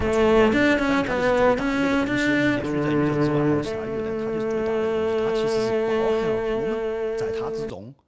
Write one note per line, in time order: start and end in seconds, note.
0.00 0.52 A3
0.52 0.78 D4
0.78 1.05 C#4
1.07 1.58 B3
1.58 2.07 C#4
2.07 2.59 D4
2.62 3.64 D3
3.64 7.68 A3